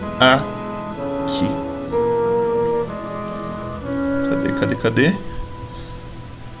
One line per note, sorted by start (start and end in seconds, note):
0.00 0.95 G#3
0.95 1.90 C#3
1.90 2.85 A#3
2.87 3.81 G#3
3.81 4.76 C#4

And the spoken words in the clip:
aqui. Cadê, cadê, cadê?